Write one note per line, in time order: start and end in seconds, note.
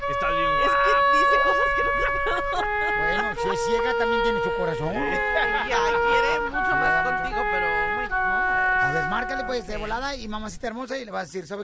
0.00 2.56 C#5
2.56 3.35 G#4
3.36 4.93 A#4
4.93 5.71 G#4
5.71 6.50 A#4
6.52 7.30 F#4
7.30 8.09 G#4
8.09 9.67 F#4